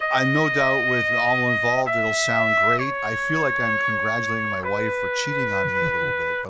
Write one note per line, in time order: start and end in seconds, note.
0.00 1.85 D#5
1.86 2.78 E5
2.78 4.63 C#5
4.63 6.45 B4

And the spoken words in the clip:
I no doubt with Amel involved, it'll sound great. I feel like I'm congratulating my wife for cheating on me a little bit, but